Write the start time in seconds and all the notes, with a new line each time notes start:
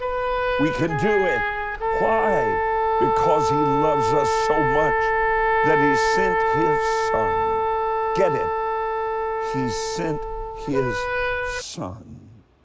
0.00 B4
0.88 G#4
1.80 A4
10.72 B4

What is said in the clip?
we can do it. Why? Because He loves us so much that He sent His Son. Get it? He sent His Son